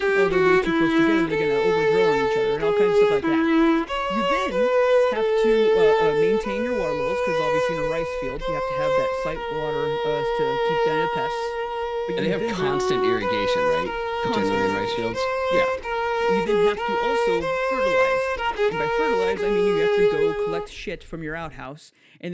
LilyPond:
\new Staff \with { instrumentName = "violin" } { \time 4/4 \tempo 4 = 93 g'8 fis'8 e'4 a'2 | gis'4 e'4 cis''4 b'4 | a'2 b'2~ | b'4 c''4. ais'4.~ |
ais'2.~ ais'8 fis'8~ | fis'8 b'4 ais'2 c''8~ | c''8 ais'4 gis'8 ais'4 c''4~ | c''8 ais'16 gis'16 ais'4 gis'2 | }